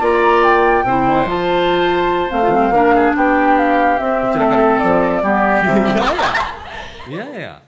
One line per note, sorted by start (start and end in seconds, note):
0.00 0.83 A#3
0.00 0.84 F4
0.00 0.83 D5
0.00 0.43 A#5
0.43 1.26 G5
0.83 1.25 C4
0.83 1.26 E4
0.83 2.74 C5
1.25 2.29 F3
1.25 2.29 F4
1.25 2.30 A5
2.29 2.70 A3
2.29 2.40 C4
2.29 3.13 F5
2.42 2.51 F4
2.51 2.72 C4
2.70 3.11 A#3
2.70 3.97 D4
2.70 2.95 A#4
2.95 3.16 G#4
3.16 3.99 B3
3.16 4.39 G4
3.16 3.57 G5
3.57 3.98 F5
3.97 5.22 C4
3.97 4.37 C4
3.97 4.78 E5
4.37 4.79 A3
4.37 5.23 A4
4.78 5.22 F3
4.78 5.62 D5
5.22 5.64 G3
5.22 5.64 B3
5.22 6.06 G4
5.63 6.07 C3
5.63 6.06 G3
5.63 6.04 E5